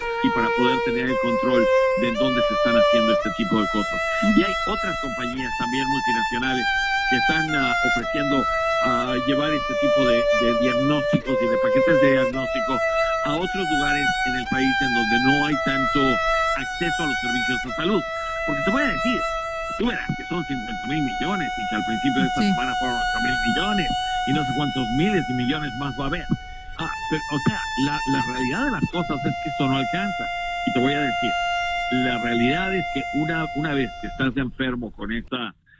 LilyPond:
\new Staff \with { instrumentName = "violin" } { \time 4/4 \tempo 4 = 56 ais'4 c''4 d''4 e''4~ | e''4 a''4 g''4 f''8 e''8~ | e''8 d''2 c''4 e''8~ | e''8 fis''4 g''4 e''4 fis''8~ |
fis''8 e''2 fis''4.~ | fis''1~ | fis''4 a''2 f''4~ | f''1 | }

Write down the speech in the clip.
y para poder tener el control de dónde se están haciendo este tipo de cosas. Y hay otras compañías también multinacionales que están ah, ofreciendo a llevar este tipo de, de, diagnósticos y de paquetes de diagnóstico a otros lugares en el país en donde no hay tanto acceso a los servicios de salud. Porque te voy a decir, tú verás que son 50 mil millones y que al principio de esta semana fueron 8 mil millones y no sé cuántos miles y millones más va a haber. Ah, pero, o sea, la, la realidad de las cosas es que esto no alcanza. Y te voy a decir, la realidad es que una, una vez que estás enfermo con esta,